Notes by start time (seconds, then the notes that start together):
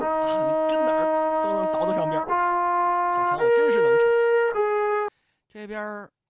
0.00 D#4
2.29 F4
3.39 A#4
4.54 G#4